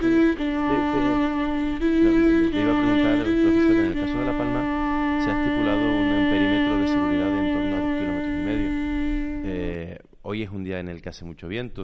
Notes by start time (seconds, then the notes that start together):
0.00 E4
0.37 D4
1.80 E4
2.52 D4
3.24 E4
3.93 D4